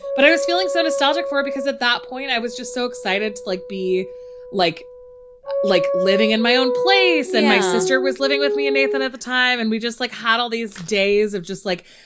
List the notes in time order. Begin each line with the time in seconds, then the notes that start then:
0.00 C#5
1.81 B4
5.44 C#5
6.36 B4
7.24 F#4
8.18 G#4